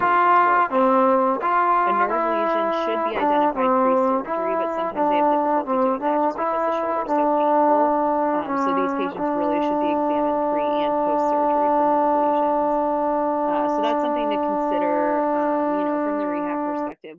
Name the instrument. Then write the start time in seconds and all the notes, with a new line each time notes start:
trombone
0.00 F4
0.69 C4
1.41 F4
2.09 E4
3.19 D4
3.54 C4
4.24 E4
4.94 D4
5.65 C4
5.99 D4
6.36 E4
7.06 D4
8.45 C#4
9.17 D4